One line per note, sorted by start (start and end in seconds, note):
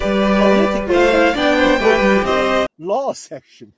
0.00 0.88 G3
0.00 0.86 G4
0.00 0.89 B4
0.00 0.87 D5
0.86 1.33 A3
0.86 1.09 F4
0.86 1.33 C5
0.86 1.36 F5
1.11 1.34 E4
1.33 1.80 B3
1.33 1.79 D4
1.33 1.56 D5
1.33 2.25 G5
1.57 1.79 C5
1.79 1.99 A3
1.79 2.67 G4
1.79 2.24 B4
1.99 2.21 G3
2.22 2.67 C4
2.22 2.67 C5
2.22 2.67 D#5